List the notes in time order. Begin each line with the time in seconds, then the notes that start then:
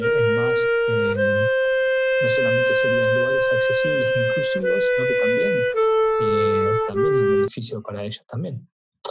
0.00 A#4
1.15 C5
4.62 B4
5.74 A4
6.93 G4